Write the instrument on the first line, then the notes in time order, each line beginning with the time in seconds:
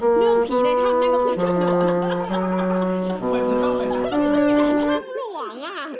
bassoon
0.00 A#3
0.49 B3
1.36 F3
2.28 F#3
3.19 B2
4.10 D4